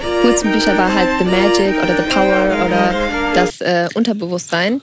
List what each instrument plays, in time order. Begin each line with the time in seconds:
0.00 cello A#3, viola F4, violin D5 A#5
0.41 cello D#4, viola D#4, violin A#4 G5
0.63 cello D4
0.84 cello C4, violin C5 A5
1.24 cello A#3, viola F4, violin D5 A#5
1.64 cello D#4, viola D#4, violin A#4 G5
1.86 cello D4
2.06 cello C4, violin C5
2.28 cello A#3
2.48 cello G#3, violin A#4 F5
2.70 cello G3, violin D#5
2.89 cello G#3, violin C5 F5
3.08 cello A#3, viola D4, violin A#4
3.32 violin G#4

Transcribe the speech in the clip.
coolsten Bücher war halt The Magic oder The Power oder das äh, Unterbewusstsein.